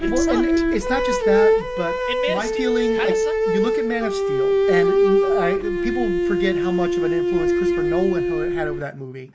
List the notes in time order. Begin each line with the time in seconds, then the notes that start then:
0.00 E4
0.81 B4
1.20 A4
1.60 B4
2.40 A4
4.00 G4
5.61 F4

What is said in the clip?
it Well, and sucked. it's not just that, but And my Steel feeling, kinda like, you look at Man of Steel, and I, people forget how much of an influence Christopher Nolan had over that movie.